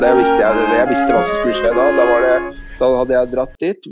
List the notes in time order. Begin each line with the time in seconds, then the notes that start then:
0.00 A#3 C#4 A#4 G5
0.43 G#3 D#4 C5 G#5
0.84 C#4 G#4 F5
1.06 G#4 C#5
1.15 F3
1.26 G#3 D#5
1.46 F#4 C5
1.68 C#3 F4 G#4 C#5